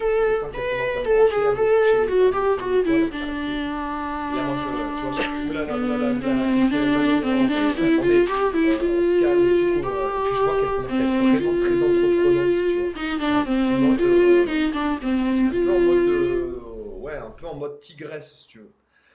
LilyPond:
\new Staff \with { instrumentName = "viola" } { \time 4/4 \tempo 4 = 116 a'4 b'4 a'8 gis'8 a'4 | fis'8 g'8 fis'8 e'8 d'2~ | d'2. b4 | c'4 d'4 c'8 d'8 e'8 f'8 |
g'8 e'8 f'2 g'4~ | g'4 c'4 f'2~ | f'4 dis'8 d'8 c'4 f'4 | dis'8 d'8 c'4 f'2 | }